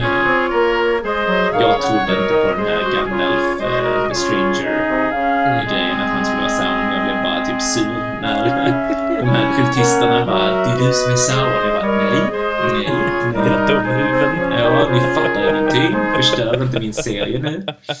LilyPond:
<<
  \new Staff \with { instrumentName = "flute" } { \time 4/4 \tempo 4 = 117 cis''2 dis''4 f''8 fis''8 | dis''2 cis''4 dis''4 | cis''4 dis''4 f''4 dis''4~ | dis''1 |
f''4 e''4 gis''4 fis''4 | e''4 dis''2.~ | dis''4 cis''4 dis''4 c''4 | cis''4 c''8 ais'4. c''4 | }
  \new Staff \with { instrumentName = "oboe" } { \time 4/4 gis'4 ais'4 c''4 cis''4~ | cis''4 c''4 gis'4 c''8 ais'8 | gis'1~ | gis'1~ |
gis'2 cis''2 | ais'4 b'4 c''4 cis''4 | c''4 gis'4 ais'4 gis'4~ | gis'8 g'8 gis'4. g'8 gis'4 | }
  \new Staff \with { instrumentName = "clarinet" } { \time 4/4 f'2 gis'2 | ais'4 gis'8 fis'8 f'4 fis'4 | f'4 dis'4 cis'4 c'4~ | c'1 |
cis'2 e'4 cis'4 | fis'2 gis'4 ais'4 | gis'8 fis'8 f'4 dis'2 | cis'8 dis'8 f'4 dis'2 | }
  \new Staff \with { instrumentName = "bassoon" } { \time 4/4 cis'8 c'8 ais4 gis8 fis8 dis8 cis8 | fis8 dis8 gis4 cis4 gis4 | cis4. c8 cis4 gis4~ | gis1 |
cis2 cis'4 ais4 | fis4 b4 gis4 g4 | gis4 cis4 g4 gis8 c'8 | f8 dis8 cis4 dis4 gis4 | }
>>